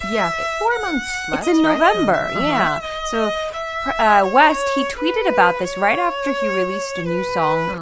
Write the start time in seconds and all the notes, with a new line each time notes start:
0.00 E5
0.71 F#5
1.42 D#5
2.13 E5
2.80 D#5
3.53 E5
4.23 C#5
4.96 B4
5.64 C#5
7.05 B4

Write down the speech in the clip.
Yeah, four months left. It's in right? November. Uh-huh. Yeah. So uh, West, he tweeted about this right after he released a new song uh.